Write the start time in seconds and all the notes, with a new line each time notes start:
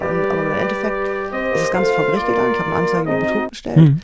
0.00 G3 G4 B4 D5
1.31 C4 C5 D#5
1.51 A#3
1.74 A3 F4 F5
2.16 A#3 A#4 D5
3.05 C4 D#4 G#4 D#5
3.28 F#4